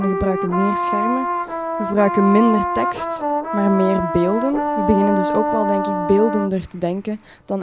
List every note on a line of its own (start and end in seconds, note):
0.00 0.49 G4
0.51 1.48 F4
1.48 1.97 E4
1.97 2.95 F4
2.96 3.19 E4
3.19 3.43 D4
3.43 4.54 E4
4.55 6.52 D4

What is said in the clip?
we gebruiken meer schermen. We gebruiken minder tekst maar meer beelden. We beginnen dus ook wel, denk ik, beeldender te denken dan